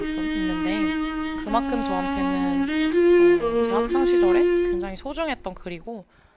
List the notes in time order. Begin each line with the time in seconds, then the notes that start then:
0.00 D#4
1.47 C#4
2.67 D#4
2.92 F4
3.40 A#3
3.88 F4